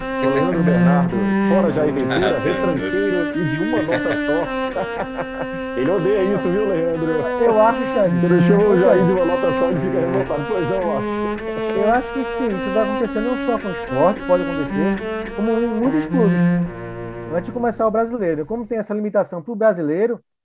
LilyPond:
\new Staff \with { instrumentName = "cello" } { \time 4/4 \tempo 4 = 108 c'4 f4 g4 c4 | c'4 d'4 dis'4 d'4 | c'8 ais8 c'2.~ | c'8 b4 c'4 f4 b8~ |
b8 c'4 c4 ais4 gis8~ | gis8 a4 ais4 c'4 cis'8~ | cis'8 ais8 c'8 cis'4 g8 a8 ais8~ | ais8 dis8 f4 ais,2 | }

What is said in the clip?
O Leandro Bernardo, fora Jair Ventura, retranqueiro e de uma nota só. Ele odeia isso, viu, Leandro? Eu acho, Xande. Quando chama o Jair de uma nota só, ele fica revoltado. Pois não, Marcos? Eu acho que sim, isso vai acontecer não só com o esporte, pode acontecer, como em muitos clubes. Antes de começar o brasileiro. Como tem essa limitação para o brasileiro,